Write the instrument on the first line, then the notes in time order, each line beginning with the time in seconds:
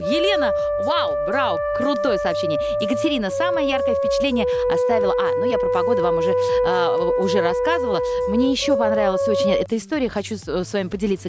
horn
0.00 D5
3.25 C#5
4.30 B4
8.59 C#5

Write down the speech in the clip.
Елена, вау, браво, крутое сообщение. Екатерина, самое яркое впечатление оставила... А, ну я про погоду вам уже, а, уже рассказывала. Мне еще понравилась очень эта история, хочу с, с вами поделиться.